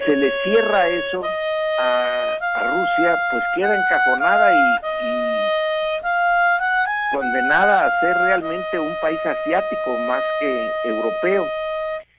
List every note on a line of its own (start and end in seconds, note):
0.00 1.20 C#5
1.21 2.40 D#5
2.40 3.60 F5
3.60 4.19 F#5
4.19 4.79 F5
4.82 6.02 D#5
6.02 6.59 F5
6.59 6.86 F#5
6.86 7.16 G#5
7.20 7.80 F#5
7.80 8.40 F5
8.41 12.01 D#5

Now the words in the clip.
se le cierra eso a, Rusia, pues queda encajonada y condenada a ser realmente un país asiático más que europeo.